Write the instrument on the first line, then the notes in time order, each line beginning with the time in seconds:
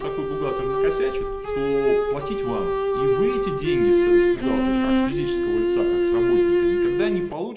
viola
0.00 G4
1.44 G#4
2.20 G4
3.64 F4
4.40 C4
5.10 F4